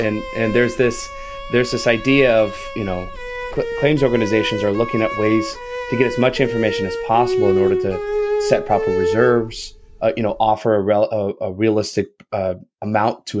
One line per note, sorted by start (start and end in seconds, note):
0.00 0.79 C5
0.81 3.15 C#5
3.15 3.55 B4
3.56 3.95 A#4
3.95 4.74 B4
4.74 5.53 C#5
5.54 6.33 B4
6.35 7.12 A#4
7.12 7.90 F#4
7.90 8.69 G#4
8.69 9.48 A4